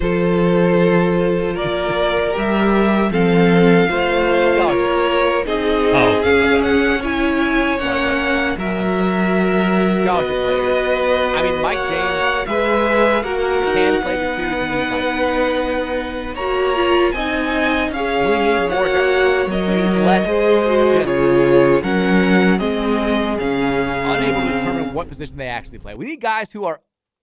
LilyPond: <<
  \new Staff \with { instrumentName = "violin" } { \time 4/4 \tempo 4 = 77 c''2 d''4 e''4 | f''2 cis''4 dis''4 | f''8 fis''8 gis''4 fis''4 e''4~ | e''4 dis''2 fis''4 |
e''4 fis''2.~ | fis''4 ais''4 gis''4 f''4 | fis''4 dis''2 cis''4 | fis''4 dis''4 f''2 | }
  \new Staff \with { instrumentName = "violin" } { \time 4/4 a'2 ais'2 | a'4 c''4 ais'4 gis'4~ | gis'4 cis''2 ais'4~ | ais'4 b'2 cis''4 |
b'4 ais'4 b'2~ | b'4 cis''4 dis''4 cis''4~ | cis''2 c''4 gis'4 | ais'4 gis'2. | }
  \new Staff \with { instrumentName = "viola" } { \time 4/4 f'2. g'4 | c'4 f'2 dis'4 | cis'4 e'4 cis'4 fis'4~ | fis'1 |
gis'4 fis'4 dis'2~ | dis'4 fis'8 f'8 dis'4 gis'4 | fis'4 ais'4 gis'8 fis'8 f'4 | cis'4 c'4 cis'4 c'4 | }
  \new Staff \with { instrumentName = "cello" } { \time 4/4 f2 ais4 g4 | f4 a4 ais4 c'4 | cis'2 ais4 fis4~ | fis4 b2 ais4 |
gis4 ais8 dis'8 b2~ | b4 ais4 c'4 cis'4 | ais4 fis4 gis4 cis4 | fis4 gis4 cis2 | }
>>